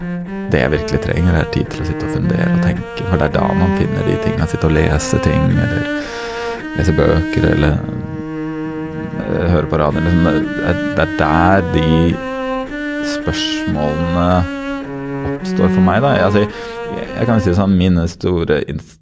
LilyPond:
\new Staff \with { instrumentName = "cello" } { \time 4/4 \tempo 4 = 109 f8 g8 a4 ais4 dis4 | f4 ais4 g4 a4 | ais4 c'4 d'4 ais4 | dis'2 dis2~ |
dis2 dis'4 d'4 | dis'4 b4 c'4 d'4 | dis'4 c'4 cis'4 cis4 | fis4 gis4 ais4 c'4 | }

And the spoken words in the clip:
det jeg virkelig trenger, er tid til å sitte og fundere og tenke. For det er da man finner de tingene. Sitte og lese ting, eller lese bøker, eller uh, høre på radioen. Liksom, det, er, der de spørsmålene oppstår for meg, da. Altså, jeg, jeg, kan si sånn mine store